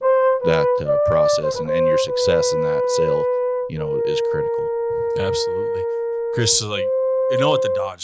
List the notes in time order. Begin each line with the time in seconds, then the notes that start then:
0.01 C5
0.40 B4
0.85 D5
1.42 C5
1.55 B4
1.66 C5
2.06 B4
3.76 A#4
6.68 C5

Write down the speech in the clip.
that uh, process and, and your success in that sale you know is critical Absolutely. Kris, so like, I know at the Dodge